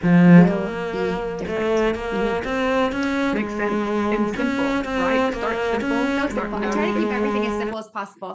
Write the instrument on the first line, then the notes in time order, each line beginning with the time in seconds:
cello
0.02 F3
0.48 A#3
1.47 A3
1.95 A#3
2.44 C4
2.92 C#4
3.36 G#3
4.36 C#4
4.84 C4
5.32 A#3
5.81 C#4
6.30 G#3